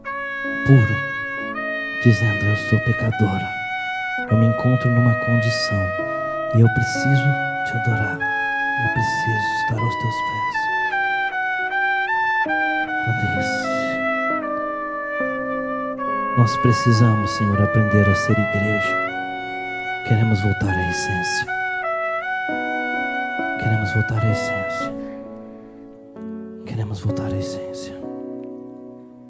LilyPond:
\new Staff \with { instrumentName = "trumpet" } { \time 4/4 \tempo 4 = 77 cis''2 dis''2 | fis''4. dis''2~ dis''8~ | dis''8 fis''2 gis''4 a''8~ | a''8 b''4 a''8 g''8 fis''8 g''8 a''8 |
g''8 fis''4 e''4 d''4.~ | d''8 cis''2 d''4 e''8~ | e''8 fis''2 gis''4 fis''8 | e''8 fis''2~ fis''8 e''4 | }